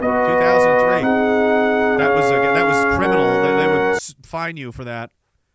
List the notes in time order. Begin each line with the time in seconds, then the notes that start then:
0.00 B3 F#4 B4 D#5
1.00 C4 D#4 G#4 F#5
1.98 C#4 F5
3.01 F#3 A#4 F#5